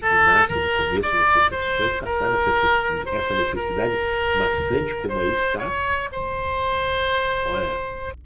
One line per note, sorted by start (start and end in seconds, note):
0.02 0.48 A4
0.48 0.99 A#4
1.02 1.51 D5
1.51 2.02 C5
2.05 3.05 A#4
3.05 3.55 C5
3.55 5.08 A#4
5.08 5.58 C5
5.58 6.09 C#5
6.11 8.14 C5